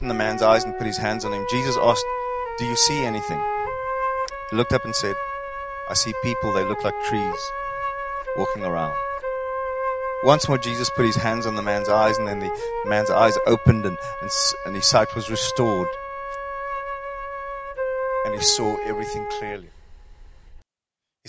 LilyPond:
\new Staff \with { instrumentName = "flute" } { \time 4/4 \tempo 4 = 98 fis'2 b'2 | ais'4 gis'4 c''4 cis''4~ | cis''2 c''4 gis'4 | cis''4. c''8 cis''4 c''4~ |
c''4 cis''2 c''4 | gis'8 ais'8 c''4 cis''2~ | cis''4 c''4 cis''2~ | cis''4 c''4 gis'2 | }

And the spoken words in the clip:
in the man's eyes and put his hands on him, Jesus asked, Do you see anything? He looked up and said, I see people, they look like trees walking around. Once more, Jesus put his hands on the man's eyes, and then the man's eyes opened, and, and, and his sight was restored. And he saw everything clearly. You